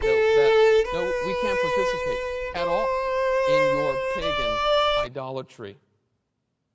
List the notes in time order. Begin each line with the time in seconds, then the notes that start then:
0.01 A4
0.85 B4
2.55 C5
4.21 D5